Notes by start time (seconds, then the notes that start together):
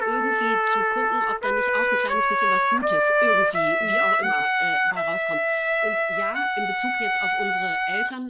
0.00 A4
1.41 B4
2.08 C#5
2.82 D5
3.54 E5
4.22 F#5
4.95 E5
6.34 F#5